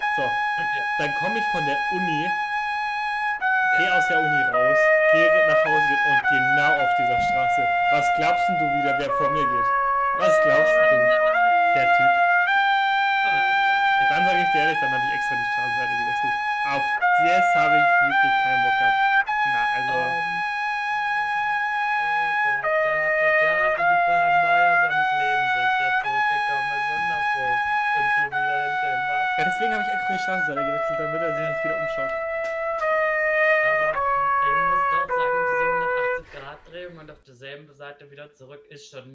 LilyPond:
\new Staff \with { instrumentName = "trumpet" } { \time 4/4 \tempo 4 = 53 gis''2. fis''4 | dis''4 gis''8 fis''8 f''2 | cis''4 dis''4 f''4 g''4~ | g''4 gis''2 f''4 |
g''4 gis''2. | dis''4 f''4 fis''4 gis''4~ | gis''4 fis''2 e''4~ | e''4 dis''4 cis''4 b'4 | }